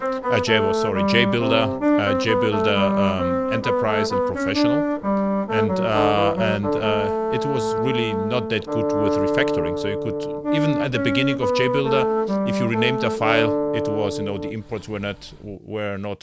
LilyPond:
\new Staff \with { instrumentName = "bassoon" } { \time 4/4 \tempo 4 = 132 c'8 b8 a4 g4 c4 | d'8 c'8 b8 a8 g4 c'4 | b8 a8 b8 cis'8 d'4 g4 | a8 fis8 d8 e8 fis8 d8 a4~ |
a2. d4~ | d2. d'4 | cis'4 b4 a4 g4 | a4 d2. | }